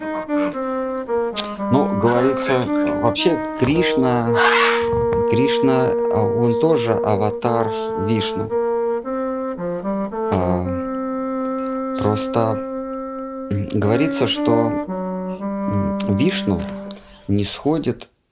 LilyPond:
\new Staff \with { instrumentName = "bassoon" } { \time 4/4 \tempo 4 = 113 dis'8 d'8 c'4 ais8 gis8 g4 | c'4 d'4 dis'4 dis4 | ais1~ | ais2 a2 |
ais4 c'4 f8 g8 a8 f8 | c'1~ | c'2 cis'4 d'4 | fis4 g2. | }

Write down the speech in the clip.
было? Э, ну, говорится, вообще Кришна, Кришна, а он тоже аватар Вишну. А, просто говорится, что Вишну не сходит